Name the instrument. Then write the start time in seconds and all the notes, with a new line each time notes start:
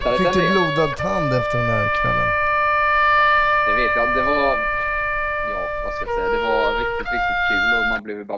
oboe
0.00 C#5
0.98 D5
6.06 A#4
7.04 F5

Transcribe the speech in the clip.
fick du blodad tand efter den här kvällen? det vet jag. Det var, ja, vad ska jag säga, det var riktigt, riktigt kul och man blev ju bara